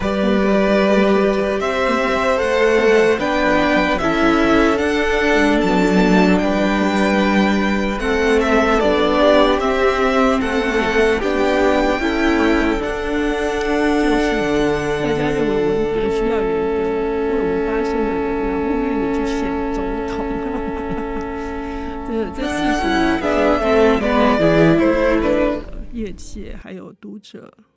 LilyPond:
<<
  \new Staff \with { instrumentName = "violin" } { \time 4/4 \tempo 4 = 75 d''2 e''4 fis''4 | g''4 e''4 fis''4 a''4 | g''2 fis''8 e''8 d''4 | e''4 fis''4 g''2 |
fis''1 | e''1~ | e''1 | fis''4 e''4 d''4 c''8 b'8 | }
  \new Staff \with { instrumentName = "violin" } { \time 4/4 b'2 c''2 | b'4 a'2. | b'2 a'4. g'8~ | g'4 a'4 g'4 a'4~ |
a'1~ | a'1~ | a'1~ | a'4 gis'8 a'8 b'8 gis'8 e'4 | }
  \new Staff \with { instrumentName = "viola" } { \time 4/4 g'2. a'4 | d'4 e'4 d'2~ | d'2 c'4 d'4 | c'2 d'4 e'4 |
d'1 | cis'1~ | cis'1 | d'8 e'8 d'8 c'8 b8 e'4 d'8 | }
  \new Staff \with { instrumentName = "cello" } { \time 4/4 g2 c'4 a4 | b4 cis'4 d'4 fis4 | g2 a4 b4 | c'4 a4 b4 cis'4 |
d'2 d2 | a1~ | a1 | d'8 cis'8 b8 a8 gis8 e8 a4 | }
>>